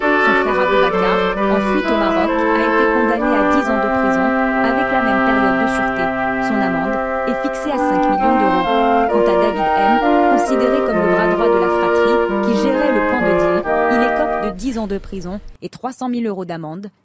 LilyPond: <<
  \new Staff \with { instrumentName = "flute" } { \time 4/4 \tempo 4 = 132 d''1 | e''4 c''2 d''4 | e''1~ | e''1~ |
e''4 g''2 f''4 | d''4 g''4 f''4 dis''4~ | dis''4 d''2 ais'4 | c''4 d''4 dis''2 | }
  \new Staff \with { instrumentName = "oboe" } { \time 4/4 a'4 b'4 c''4 b'4~ | b'4 a'2 g'4~ | g'1~ | g'1~ |
g'2 c''2 | ais'1 | a'4 ais'2. | gis'2 g'2 | }
  \new Staff \with { instrumentName = "clarinet" } { \time 4/4 fis'4. g'8 a'4 g'8 fis'8 | e'2. d'4 | c'1~ | c'1~ |
c'4 d'4 dis'4 c'4 | f'4 dis'4 f'4 g'4 | f'2.~ f'8 dis'8~ | dis'4 f'4 ais2 | }
  \new Staff \with { instrumentName = "bassoon" } { \time 4/4 d'8 cis'8 b4 fis4 g4 | gis4 a2 b4 | c'2 c2~ | c2. c'4~ |
c'4 b4 c'4 a4 | ais4 dis'4 d'4 c'4 | f4 ais2 g4 | gis4 f4 dis2 | }
>>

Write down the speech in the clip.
Son frère Aboubacar, en fuite au Maroc, a été condamné à 10 ans de prison avec la même période de sûreté. Son amende est fixée à 5 millions d'euros. Quant à David M, considéré comme le bras droit de la fratrie qui gérait le point de deal, il écope de 10 ans de prison et 300 000 euros d'amende.